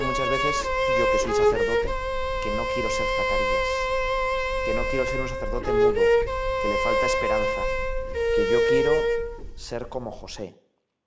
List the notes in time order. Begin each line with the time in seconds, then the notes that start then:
0.00 C#5
0.63 C5
1.27 G#4
1.55 A#4
1.86 C5
5.63 G#4
5.95 A#4
6.26 C5
8.14 A#4